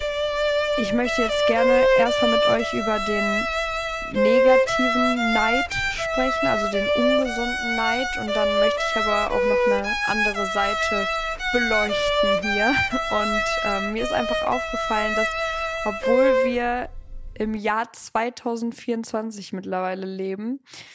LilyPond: \new Staff \with { instrumentName = "violin" } { \time 4/4 \tempo 4 = 116 d''2 e''8 d''8 c''4 | d''4 e''2. | c''4 e''4 f''4 g''8 e''8~ | e''4 d''4 fis''2 |
d''4 e''4 b'4 gis''4 | e''2 fis''4 d''4 | g''4 e''2 dis''4 | e''2. c''4 | }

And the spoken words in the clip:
Ich möchte jetzt gerne erstmal mit euch über den negativen Neid sprechen, also den ungesunden Neid. Und dann möchte ich aber auch noch eine andere Seite beleuchten hier. Und äh, mir ist einfach aufgefallen, dass obwohl wir im Jahr 2024 mittlerweile leben,